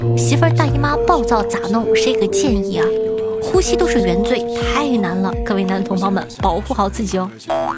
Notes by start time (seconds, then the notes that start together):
0.00 A#2
0.91 A#3
1.83 A3
2.30 G3
2.73 A3
3.64 A#3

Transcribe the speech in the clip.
媳妇儿大姨妈暴躁咋弄？谁给建议啊？呼吸都是原罪，太难了，各位男同胞们保护好自己哦。